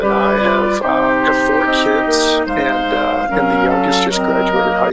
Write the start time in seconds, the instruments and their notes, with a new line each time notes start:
0.00 bassoon G3, clarinet G4, oboe B4, flute D5
0.39 clarinet F4
0.81 bassoon C3, clarinet D#4, oboe G4, flute C5
1.64 bassoon C4, flute D#5
2.05 bassoon A#3
2.46 bassoon G#3, oboe C5, flute F5
3.28 bassoon F#3, clarinet C#4, oboe A#4
3.69 oboe A4
4.10 clarinet C4, oboe A#4, flute D#5
4.52 clarinet A#3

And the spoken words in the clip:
and I have uh, have four kids, and uh, and the youngest just graduated high